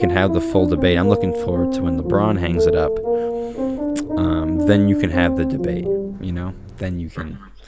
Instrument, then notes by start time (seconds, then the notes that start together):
tuba
0.00 F4
0.28 E4
0.52 D4
0.76 C4
1.01 A#3
1.53 C4
2.04 F3
2.54 A3
3.03 A#3
3.57 C4
3.77 D4
4.09 D#4
4.56 D4
5.12 C4
5.58 F3
5.84 G3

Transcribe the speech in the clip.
can have the full debate. I'm looking forward to when LeBron hangs it up. Um, then you can have the debate. You know, then you can,